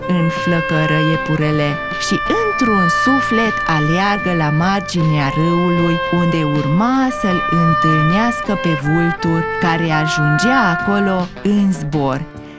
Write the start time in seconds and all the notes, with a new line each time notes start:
0.00 C5
1.39 D5
4.96 C5
7.08 D5
8.46 C5
8.83 G4
9.17 A4
9.89 F4